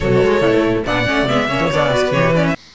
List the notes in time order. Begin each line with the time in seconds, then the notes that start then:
0.00 F#3 F#4 A4 C#5
0.22 G#3
0.41 A3 E4
0.85 B3 D4 D5 F#5
1.05 A3 C#4
1.27 G#3 B3 E5
1.48 A#3 C#4 C#5
1.71 B3 D4 D5
1.90 F#4 B4
2.11 E3 G4 C#5
2.35 C#4 D5
2.47 E5